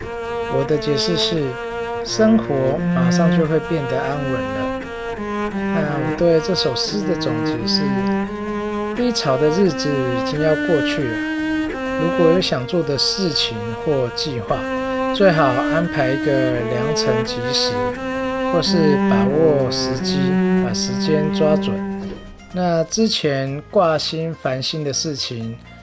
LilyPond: \new Staff \with { instrumentName = "cello" } { \time 4/4 \tempo 4 = 87 ais4 a4 ais4 ais,4 | f4 ais4 c'4 ais8 gis8 | g8 dis8 ais4 dis4 g4 | gis4 ais4 c'4 d'4 |
dis'4 c'4 ais2~ | ais4 c'4 d'4 dis'4 | a4 b4 c'4 g4 | c4 fis4 g2 | }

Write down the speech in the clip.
我的解释是。生活马上就会变得安稳了。那我对这首诗的总结是：低潮的日子已经要过去了。如果有想做的事情或计划，最好安排一个良辰吉时，或是把握时机，把时间抓准。那之前挂心烦心的事情，